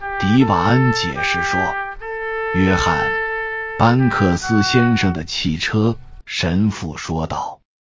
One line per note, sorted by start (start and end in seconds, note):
0.00 0.39 G4
0.39 1.15 A4
1.15 1.95 G4
2.00 3.98 A4
3.98 4.38 G4
4.41 5.21 F#4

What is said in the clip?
迪瓦恩解释说：“约翰·班克斯先生的汽车。”神父说道